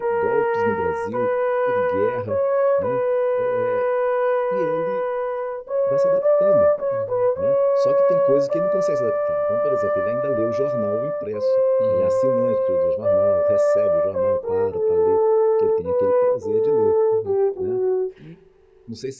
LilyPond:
\new Staff \with { instrumentName = "horn" } { \time 4/4 \tempo 4 = 106 ais'2 b'2 | cis''4 b'2.~ | b'2 cis''4 d''4 | cis''8 b'8 cis''2 d''4~ |
d''1 | c''2. d''4~ | d''4 c''8 ais'8 a'2 | b'4 a'4. g'8 fis'4 | }